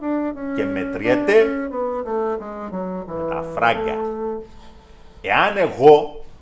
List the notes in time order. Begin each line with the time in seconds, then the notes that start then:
0.00 D4
0.34 C#4
1.02 D4
1.37 C#4
1.70 B3
2.04 A3
2.39 G#3
2.71 F#3
3.07 E3
3.72 A3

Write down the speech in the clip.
Και μετριέται με τα φράγκα. Εάν εγώ